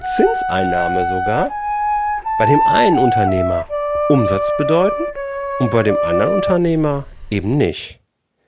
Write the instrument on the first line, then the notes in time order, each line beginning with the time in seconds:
flute
0.00 F#5
1.48 G#5
2.24 A5
2.93 F#5
3.27 E5
3.68 D5
5.14 C#5
5.86 D5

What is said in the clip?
Zinseinnahme sogar bei dem einen Unternehmer Umsatz bedeuten und bei dem anderen Unternehmer eben nicht.